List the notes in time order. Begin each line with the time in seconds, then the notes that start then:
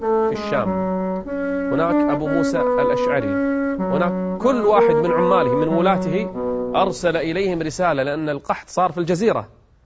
0.00 A3
0.32 G#3
0.63 F#3
1.24 C#4
1.87 D4
2.23 C#4
2.53 B3
3.16 C#4
3.77 F#3
4.39 G#3
4.74 A#3
5.04 B3
5.68 F#3
6.31 B2